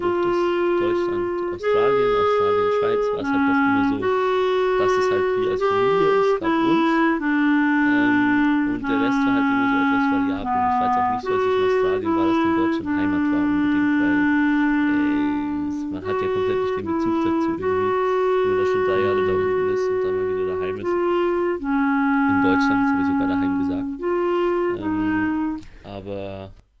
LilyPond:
\new Staff \with { instrumentName = "clarinet" } { \time 4/4 \tempo 4 = 75 f'2 gis'2 | cis'4 fis'2 g'4 | e'4 d'2 cis'4~ | cis'4 b4 fis'4 e'4 |
d'1 | fis'4 e'4 fis'2~ | fis'2 f'4 cis'4~ | cis'2 f'4 dis'4 | }